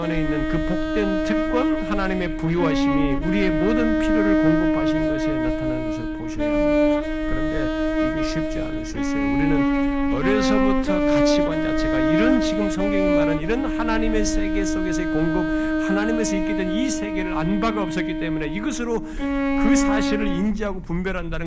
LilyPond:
\new Staff \with { instrumentName = "viola" } { \time 4/4 \tempo 4 = 94 dis'1 | cis'4 dis'2.~ | dis'2 d'4 dis'4~ | dis'2 cis'2 |
c'4 d'4 dis'2 | d'4 dis'2.~ | dis'1~ | dis'2 cis'2 | }